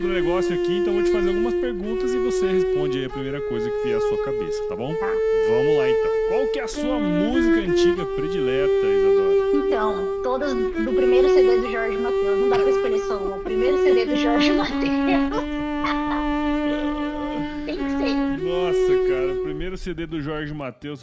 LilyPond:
\new Staff \with { instrumentName = "viola" } { \time 4/4 \tempo 4 = 98 f'2. fis'4~ | fis'4 gis'2. | a'2. d'4 | e'8 f'8 g'2.~ |
g'4 fis'8 e'16 fis'4~ fis'16 g'4~ | g'2 fis'4 d'4 | cis'4 d'2.~ | d'4 cis'4 fis'2 | }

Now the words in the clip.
do negócio aqui, então eu vou te fazer algumas perguntas e você responde aí a primeira coisa que vier à sua cabeça, tá bom? Tá. Vamos lá, então. Qual que é a sua música antiga predileta, Isadora? Então, todas do primeiro CD do Jorge Matheus. Não dá pra escolher só uma. O primeiro CD do Jorge Matheus. Tem que ser. Nossa, cara, o primeiro CD do Jorge Matheus